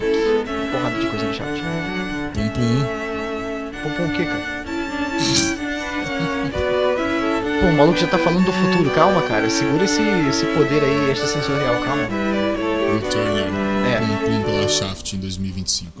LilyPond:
<<
  \new Staff \with { instrumentName = "violin" } { \time 4/4 \tempo 4 = 129 a'4 e''2 fis''4~ | fis''4 e''2. | fis''2 a''4. g''8 | fis''2 d''4 e''4 |
fis''4 g''4 a''4 g''4~ | g''4 fis''4 e''2 | fis''2 e''8 d''8 cis''4 | d''4 e''2 d''4 | }
  \new Staff \with { instrumentName = "violin" } { \time 4/4 e'4 a'2.~ | a'1~ | a'1~ | a'8 b'8 cis''4 b'4. a'8~ |
a'4 b'4 cis''4 d''4 | a'2. cis''4 | d''4. cis''8 b'4 a'8 g'8 | fis'4 b'4 a'2 | }
  \new Staff \with { instrumentName = "viola" } { \time 4/4 cis'8 b8 cis'8 d'8 e'8 cis'8 d'4~ | d'4 cis'2. | d'2 e'8 d'8 e'4 | d'4 cis'4 fis'4 e'4 |
d'4. e'8 fis'2 | e'4 d'4 e'4 a'4~ | a'4 d'4 e'2 | d'2 cis'4 fis'4 | }
  \new Staff \with { instrumentName = "cello" } { \time 4/4 a8 gis8 a8 b8 cis'8 a8 d8 e8 | fis8 d8 a2. | d'2 cis'2 | d'4 ais4 b4 cis'4 |
d'4 b4 fis4 b4 | cis'4 d'4 cis'4 a4 | d'8 cis'8 b8 a8 g4 a4 | b8 a8 g4 a4 d4 | }
>>